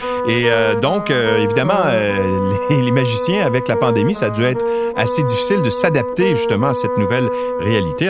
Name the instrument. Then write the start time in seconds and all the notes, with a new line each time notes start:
bassoon
0.00 B3
0.42 A#3
0.82 G#3
1.23 A#3
1.62 F#3
2.07 B3
3.70 A#3
4.12 G#3
4.53 A#3
4.93 B3
6.18 A#3
6.57 B3